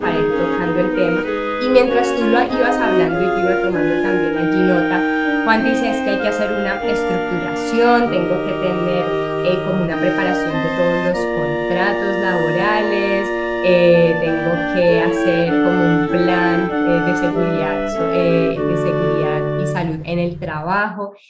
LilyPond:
<<
  \new Staff \with { instrumentName = "clarinet" } { \time 4/4 \tempo 4 = 97 gis'4. ais'8 b'4 cis''4 | dis''4 f''4 gis''4 g''4~ | g''2 f''2~ | f''4 dis''2. |
g''4 a''4 ais''2~ | ais''2~ ais''8 a''8 g''4 | a''8 g''8 fis''4 g''4 fis''4 | e''2 d''2 | }
  \new Staff \with { instrumentName = "clarinet" } { \time 4/4 dis'2 gis'4 fis'8 f'8 | dis'4 gis'8 ais'8 b'8 ais'4.~ | ais'4 c''2 ais'4~ | ais'1 |
dis''2 d''2~ | d''1 | cis''4 a'2. | b'4 a'8 g'8 fis'2 | }
  \new Staff \with { instrumentName = "viola" } { \time 4/4 b8 cis'8 dis'2 cis'4 | gis'8 fis'8 f'2 dis'4~ | dis'2. d'4~ | d'4 g'2. |
ais'4 c''4 f'2~ | f'2. e'8 d'8 | e'4 d'4 e'4 d'4~ | d'4 cis'4 a2 | }
  \new Staff \with { instrumentName = "tuba" } { \time 4/4 gis8 ais8 b4 gis4 ais4 | c'4 cis'4 d'4 dis'4~ | dis'8 d'8 c'4 gis4 ais4~ | ais4 dis2. |
dis'8 d'8 c'4 ais2~ | ais1 | a4 d'4 cis'4 d'4 | g4 a4 d2 | }
>>